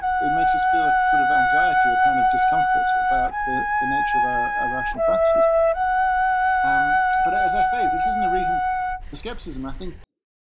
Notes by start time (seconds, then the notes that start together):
0.00 F#5
3.30 G#5
4.95 E5
5.73 F#5